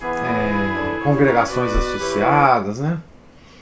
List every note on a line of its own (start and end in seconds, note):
0.00 0.73 E3
0.00 0.49 B3
0.00 1.20 G#4
0.00 1.00 B4
0.49 1.48 E4
0.73 0.98 D3
0.99 1.49 C#3
0.99 1.48 C#5
1.25 1.45 A#4
1.45 1.98 B2
1.45 1.97 F#4
1.45 2.45 B4
1.45 1.97 D5
1.97 2.46 E3
1.97 2.21 G4
1.97 2.46 C#5
2.21 2.46 E4